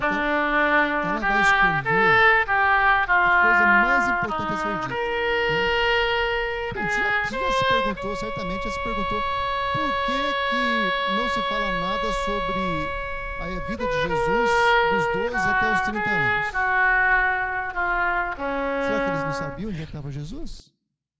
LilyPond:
\new Staff \with { instrumentName = "oboe" } { \time 4/4 \tempo 4 = 98 d'2 g'4 a'4 | g'4 f'2 dis'4 | ais'2. gis'4 | c''4 cis''2.~ |
cis''1~ | cis''2~ cis''8 b'8 ais'4~ | ais'4 fis'4 gis'4 fis'4~ | fis'4 f'4 cis'2 | }